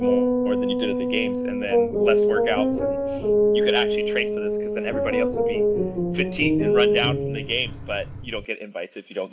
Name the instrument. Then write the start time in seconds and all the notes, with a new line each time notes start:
tuba
0.00 B3
1.70 A#3
1.93 G#3
2.35 A#3
2.55 C4
2.78 C#4
3.21 G#3
4.91 C#4
5.10 B3
5.34 A#3
5.53 G#3
5.77 F#3
5.96 F3
6.16 F#3
6.40 D#3
6.59 G#3
7.02 C#3